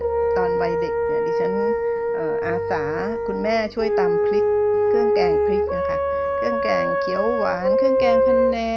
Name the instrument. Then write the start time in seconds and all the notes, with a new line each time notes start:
horn
0.00 A#4
3.77 G#4
5.67 C#5
7.61 C5